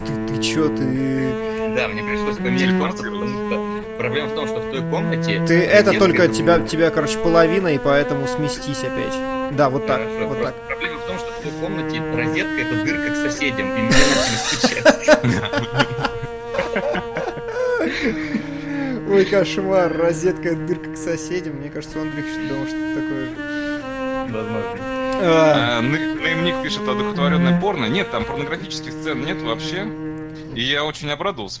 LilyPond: \new Staff \with { instrumentName = "cello" } { \time 4/4 \tempo 4 = 63 a,4 a4 gis8 fis8 gis4 | a4 e4 a,4 a4 | b4 c'4 a4 ais4 | dis4 dis'8 d'8 c'4 ais4~ |
ais2. dis4~ | dis2. dis'4~ | dis'8 d'8 c'8 ais8 c'8 d'8 dis'8 c'8 | gis8 f8 ais4 dis2 | }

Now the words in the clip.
ты, ты чё, ты... Да, мне пришлось поменять комнату, потому что проблема в том, что в той комнате... Ты э, это детская- только тебя, тебя, короче, половина, и поэтому сместись опять. Да, вот так, Хорошо, вот просто так. проблема в том, что в той комнате розетка это дырка к соседям, и мне начали стучать. Ой, кошмар, розетка, дырка к соседям. Мне кажется, у Андрюхи что- дома что-то такое же. Возможно. А, Ны- Неймник пишет одухотворенное порно. Нет, там порнографических сцен нет вообще. И я очень обрадовался,